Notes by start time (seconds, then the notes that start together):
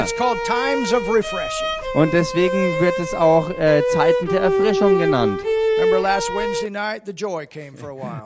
0.00 A#4
1.21 D#5
1.81 C5
3.66 B4
4.25 G4
5.44 A4
6.06 A#4